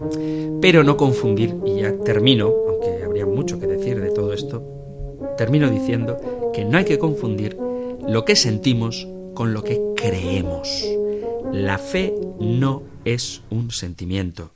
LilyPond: \new Staff \with { instrumentName = "tuba" } { \time 4/4 \tempo 4 = 150 dis2 gis4 g8 f8 | g4 gis4 a4 ais8 gis8 | g8 f8 g4 gis4 cis4~ | cis4 cis'4 c'4 cis'8 b8 |
ais4 gis4 fis4 b4 | cis'4 fis2. | gis4 ais8 c'8 cis'4 gis4 | ais8 c'8 cis'4 gis8 fis8 f8 cis8 | }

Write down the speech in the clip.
Pero no confundir, y ya termino, aunque habría mucho que decir de todo esto, termino diciendo que no hay que confundir lo que sentimos con lo que creemos. La fe no es un sentimiento.